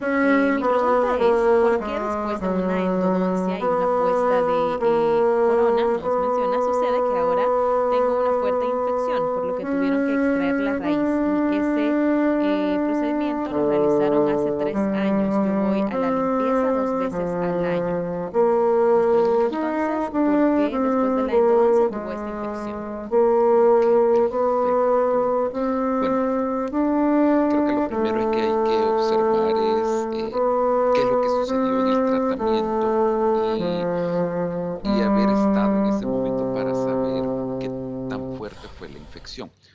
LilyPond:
\new Staff \with { instrumentName = "bassoon" } { \time 4/4 \tempo 4 = 50 cis'8 b8 ais8 gis8 fis4 b4 | ais4 b2. | cis'4 d'2~ d'16 d8.~ | d16 g4 c'4 f4 ais8.~ |
ais16 dis'8 d'8 c'8 ais8 gis4 ais8.~ | ais16 b4 c'4 d'4 a8.~ | a4~ a16 b4 c'8. a4 | f4 g4 c2 | }